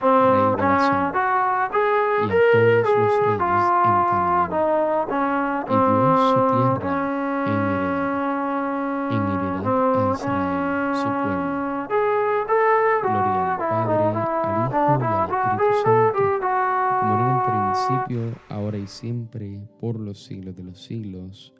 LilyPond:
\new Staff \with { instrumentName = "trombone" } { \time 4/4 \tempo 4 = 106 c'4 cis'4 fis'4 gis'4 | ais'4 gis'4 f'2 | dis'4 cis'4 c'2 | cis'1~ |
cis'4 c'4 cis'2~ | cis'4 gis'4 a'4 fis'4 | e'8 dis'8 e'4 d'8 e'8 fis'8 gis'8 | a'8 g'8 fis'2. | }